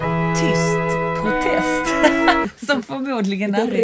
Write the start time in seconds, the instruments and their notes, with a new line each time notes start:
0.00 double bass E3, viola G#4, saxophone B4, trumpet E5
1.23 double bass B3, viola D#4, trumpet F#5
1.84 double bass C#4, viola E4, trumpet E5
2.18 saxophone A#4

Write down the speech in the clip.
tyst protest. som förmodligen En aldrig...